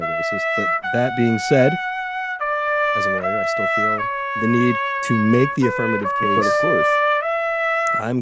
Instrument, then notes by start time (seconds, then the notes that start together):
trumpet
0.00 E5
0.82 F#5
2.40 D5
3.22 E5
3.97 C#5
5.61 B4
6.03 C#5
6.41 D5
7.21 E5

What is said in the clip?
a racist. But that being said, as a lawyer, I still feel the need to make the affirmative case. But of course, I'm